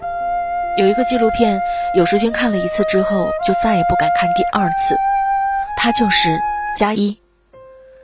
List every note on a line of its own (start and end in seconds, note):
0.00 2.26 F5
2.27 3.38 D#5
3.38 4.51 F5
4.52 5.64 G5
5.64 6.78 G#5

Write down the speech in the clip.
有一个纪录片，有时君看了一次之后，就再也不敢看第二次。他就是佳一。